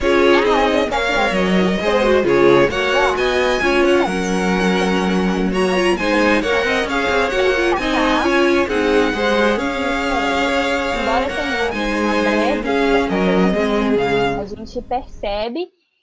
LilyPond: <<
  \new Staff \with { instrumentName = "violin" } { \time 4/4 \tempo 4 = 133 cis''4 dis''4 f''4 dis''4~ | dis''4 cis''4 fis''4 gis''4~ | gis''8 fis''2.~ fis''8~ | fis''16 ais''4 gis''4 fis''4 f''8.~ |
f''16 fis''4 gis''2 fis''8.~ | fis''4~ fis''16 f''2~ f''8.~ | f''4 fis''4 gis''2 | f''4 dis''2 f''4 | }
  \new Staff \with { instrumentName = "violin" } { \time 4/4 gis'2 cis''2 | c''4 gis'4 cis''4 dis''4 | cis''4 ais'2.~ | ais'16 cis''4 c''4 cis''8 dis''8 cis''8.~ |
cis''4~ cis''16 dis''4 cis''4 gis'8.~ | gis'16 c''4 cis''2~ cis''8.~ | cis''2 c''2 | gis'4 ais'4 gis'2 | }
  \new Staff \with { instrumentName = "viola" } { \time 4/4 f'4 dis'4 ais'2 | gis'8 fis'8 f'4 fis'2 | f'4 cis'2.~ | cis'16 fis'8 f'8 dis'4 ais'4 gis'8.~ |
gis'16 fis'8 f'8 dis'4 f'4 dis'8.~ | dis'16 gis'2.~ gis'8.~ | gis'4 ais'4 dis'2 | cis'2 c'4 gis4 | }
  \new Staff \with { instrumentName = "cello" } { \time 4/4 cis'4 c'4 ais8 gis8 fis4 | gis4 cis4 ais4 b4 | cis'4 fis2.~ | fis4~ fis16 gis4 ais8 c'8 cis'8 c'16~ |
c'16 ais4 c'4 cis'4 c'8.~ | c'16 gis4 cis'2~ cis'8.~ | cis'16 c'8. ais4 gis2 | cis'4 fis4 gis4 cis4 | }
>>